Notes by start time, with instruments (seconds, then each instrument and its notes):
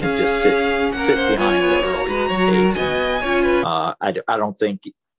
0.00 cello C#4, viola C#4, violin G#4 F5
0.91 cello A#3, violin A#4 F#5
1.15 violin C5
1.37 cello B3, viola F4, violin C#5 G#5
1.51 cello C#4
1.60 cello B3
1.82 cello A#3, viola F#4, violin A#5
2.07 cello G#3, violin B4
2.28 cello F#3, violin C#5
2.51 violin A#4
2.73 cello B3, violin D#5 G#5
3.21 cello C#4, viola F4, violin C#5
3.43 violin B4